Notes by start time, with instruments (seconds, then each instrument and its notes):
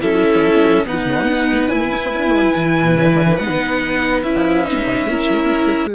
0.00 cello C#4, viola E4, violin A4 E5
0.84 viola B3, cello D#4, violin B4 F#5
1.68 viola E4, cello E4, violin G#5
2.55 cello E3
3.36 cello B3, viola D#4, violin F#5
4.22 cello C#4, viola E4, violin E5
4.64 viola D#4
5.09 viola E4, violin A#4